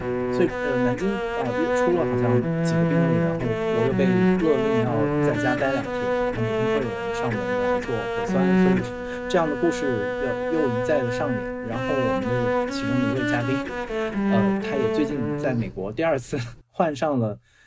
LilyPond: \new Staff \with { instrumentName = "cello" } { \time 4/4 \tempo 4 = 123 b,4 b4 ais4 b4 | b,4 e2 a4 | fis4 a4 d4 d'8 cis'8 | b4 a4 ais4 b4 |
ais4 fis4 b2~ | b1 | c'4 b4 cis'4 d'8 cis'8 | b8 a8 g4 a4 d4 | }